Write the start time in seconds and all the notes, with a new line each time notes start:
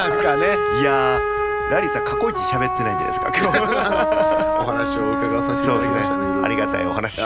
0.03 G#4
2.34 F#4
3.89 D#4
4.68 C#4